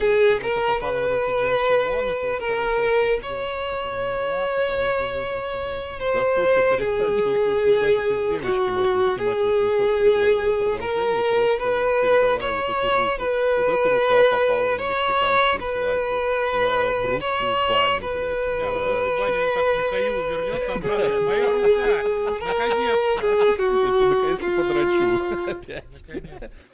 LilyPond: \new Staff \with { instrumentName = "violin" } { \time 4/4 \tempo 4 = 75 gis'8 ais'8 b'2 ais'4 | cis''2.~ cis''8 c''8~ | c''8 gis'2 fis'4 gis'8~ | gis'4. ais'4 b'4 cis''8~ |
cis''8 b'2 cis''4 b'8~ | b'4. cis''4 b'4.~ | b'2 gis'2 | ais'4 gis'8 fis'4 f'4. | }